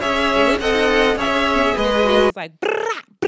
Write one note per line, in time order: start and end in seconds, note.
0.00 0.60 C#4
0.00 0.59 G#4
0.00 0.58 C#5
0.00 0.58 E5
0.59 1.16 C4
0.59 1.16 A4
0.59 1.17 D#5
0.59 1.17 F#5
1.16 1.73 C#4
1.16 2.03 G#4
1.16 1.74 C#5
1.16 1.77 E5
1.75 2.30 G#3
1.75 2.30 B4
1.75 2.30 D#5
2.04 2.30 F#4